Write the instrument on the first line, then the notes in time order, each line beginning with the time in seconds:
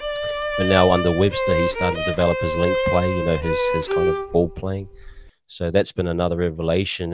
violin
0.00 D5
1.30 C5
1.74 A#4
1.94 D#5
2.16 C5
3.42 B4
3.87 G4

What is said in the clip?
But now under Webster, he's starting to develop his link play, you know, his his kind of ball playing. So that's been another revelation.